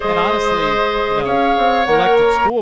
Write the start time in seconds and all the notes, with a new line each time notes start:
0.00 G#3 G#4 C5 D#5
1.24 C#4 C#5 F5
1.57 C4
1.85 A#3 A#4 F#5
2.20 A#5